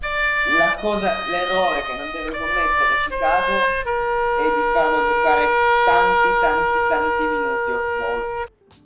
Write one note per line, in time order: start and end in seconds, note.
0.02 0.77 D5
0.77 2.31 D#5
2.33 3.09 D5
3.10 3.85 C5
3.85 8.47 A#4